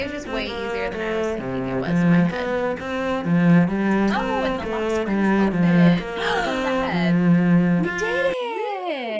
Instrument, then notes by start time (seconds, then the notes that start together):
cello
0.01 D4
0.26 C4
0.46 A#3
0.92 A3
1.38 C3
1.86 F3
2.30 B3
2.79 C4
3.25 F3
3.68 G3
4.14 C4
4.63 A3
5.06 G3
5.52 F3
5.98 A#3
6.44 C4
6.91 F3
7.84 F4